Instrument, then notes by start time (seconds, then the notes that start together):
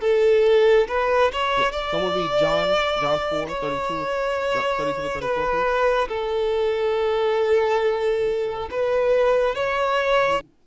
violin
0.00 A4
0.87 B4
1.32 C#5
1.72 D5
3.48 C#5
5.21 B4
6.08 A4
8.70 B4
9.55 C#5